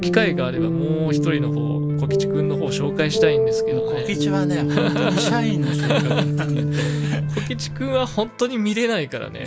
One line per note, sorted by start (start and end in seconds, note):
0.00 0.52 F3
0.53 1.04 E3
1.04 2.07 D3
2.07 3.11 G3
3.12 4.12 A3
4.12 7.22 D3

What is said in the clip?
機会があればもう一人の方こきちくんの方紹介したいんですけどもう小ね吉はね本当にシャイな性格なんで。こきちくんは本当に見れないからね。